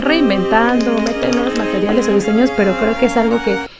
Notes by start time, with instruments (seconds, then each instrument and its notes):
0.00 cello C4, viola C4, violin G4 D#5
0.74 cello G#3, violin G#4
1.09 cello A#3, viola C#4
1.46 cello C4, viola D#4
1.82 cello G#3, viola C4
2.20 viola C#4, cello C#4, violin F5
2.60 cello C4
2.94 cello A#3, violin A#4
3.30 violin F#5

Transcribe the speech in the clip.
reinventando, meten nuevos materiales o diseños, pero creo que es algo que